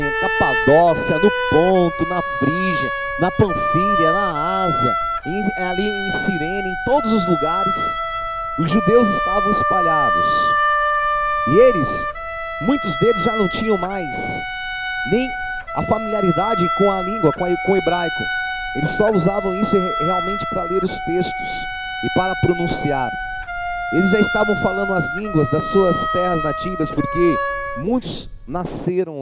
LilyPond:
\new Staff \with { instrumentName = "oboe" } { \time 4/4 \tempo 4 = 69 a'4 b'4 cis''2 | d''4 e''4 fis''2 | e''2 d''2~ | d''2 e''2 |
fis''2 e''2 | fis''2 e''2 | fis''2. f''4~ | f''4 dis''2 cis''4 | }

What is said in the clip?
em Capadócia, no Ponto, na Frígia, na Panfilha, na Ásia, em, ali em Sirene, em todos os lugares, os judeus estavam espalhados. E eles Muitos deles já não tinham mais nem a familiaridade com a língua, com, a, com o hebraico. Eles só usavam isso realmente para ler os textos e para pronunciar. Eles já estavam falando as línguas das suas terras nativas, porque muitos nasceram